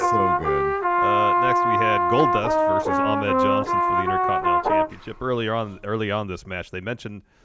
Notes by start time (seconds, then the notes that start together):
0.00 F4
0.43 G4
0.82 F4
2.45 D#4
2.87 C#4
3.25 C4
3.66 F4
4.05 F#4
4.43 F4
4.68 D#4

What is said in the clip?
He's so good. Uh, next, we had Goldust versus Ahmed Johnson for the Intercontinental Championship. Earlier on, early on this match, they mentioned